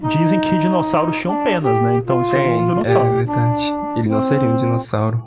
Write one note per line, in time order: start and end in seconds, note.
0.01 1.22 D#4
1.24 1.61 D4
1.61 2.02 G4
2.03 2.84 F4
2.84 3.24 G4
3.24 4.05 D4
4.05 4.85 C4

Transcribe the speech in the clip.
dizem que dinossauros tinham penas, né? Então isso é um Tem, é dinossauro. verdade. Ele não seria um dinossauro.